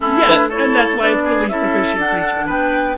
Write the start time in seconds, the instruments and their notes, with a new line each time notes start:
0.00 bassoon A3, clarinet C#4, oboe E4, flute A4
0.24 clarinet D4, flute B4
0.48 clarinet E4, oboe A4, flute C#5
0.98 bassoon B3, clarinet D4, flute D5
1.24 oboe G#4
1.48 bassoon C#4, clarinet E4, oboe A4, flute E5
1.96 bassoon D4, clarinet D4, flute F#5
2.46 bassoon B3, oboe B4, flute G5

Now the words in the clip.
yes, and that's why it's the least efficient creature